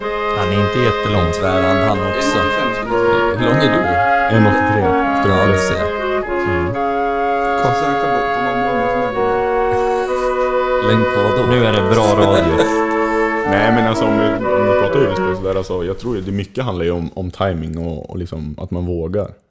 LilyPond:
<<
  \new Staff \with { instrumentName = "flute" } { \time 4/4 \tempo 4 = 125 dis''2. e''4 | dis''2 cis''4 dis''4 | f''4 gis''4 fis''8 f''8 dis''4~ | dis''4 cis''4 f''2~ |
f''2. fis''4~ | fis''4 dis''2.~ | dis''4 e''4 cis''2 | fis''4 e''4 d''4 cis''4 | }
  \new Staff \with { instrumentName = "oboe" } { \time 4/4 c''2. cis''4 | c''2 ais'4 gis'4~ | gis'2 cis''2 | c''4 gis'4 cis''2~ |
cis''1~ | cis''4 b'2.~ | b'2 a'2~ | a'4 ais'4 b'4. ais'8 | }
  \new Staff \with { instrumentName = "clarinet" } { \time 4/4 gis'1~ | gis'2 f'4 dis'4 | cis'4 dis'4 cis'4 ais'4 | gis'8 fis'8 f'4 gis'2~ |
gis'2. fis'4~ | fis'1~ | fis'4 e'2. | d'4 e'4 fis'4 g'8 fis'8 | }
  \new Staff \with { instrumentName = "bassoon" } { \time 4/4 gis2. cis'4 | gis2 ais4 c'4 | cis'4 c'4 ais8 gis8 fis4 | gis4 cis2.~ |
cis2 b4 ais4~ | ais4 b2.~ | b8 a8 gis4 a2 | d'4 cis'4 b4 e8 fis8 | }
>>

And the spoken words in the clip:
Han är inte jättelång. En tvärhand han också. 1,85 skulle jag säga. Hur lång är du? 1,83 Ja, du ser. Jag ska söka på, på mamma och Mumbas längd här. Längd på vad då? Nu är det bra radio. Nej men alltså om vi, om vi pratar huvudspel sådär, alltså, jag tror ju det mycket handlar ju om, om timing och, och liksom att man vågar.